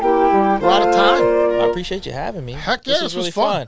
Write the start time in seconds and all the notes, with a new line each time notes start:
0.00 A#3 E4 G4 G5
0.31 G3
0.59 A3 F4 C5 F5
1.15 A#3 D5
1.50 A#4